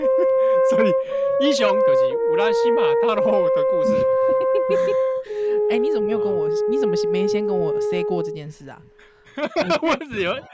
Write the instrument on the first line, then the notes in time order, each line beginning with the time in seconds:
horn
0.00 C5
1.08 C#5
1.58 C5
2.10 A#4
3.14 C5
5.26 G#4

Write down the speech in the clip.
所以，英雄就是乌拉西马塔罗的故事。哎、欸，你怎么没有跟我？你怎么没先跟我 say 过这件事啊？我只有